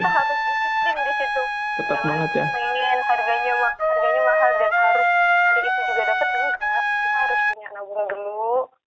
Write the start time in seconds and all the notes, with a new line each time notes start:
0.00 A5
0.95 G#5
3.78 D#5
4.70 F5
5.62 F#5
6.60 G#5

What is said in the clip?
kita harus disiplin di situ. Ketat Jangan banget ya. pengen harganya harganya mahal dan harus hari itu juga dapat enggak. Kita harus punya nabung dulu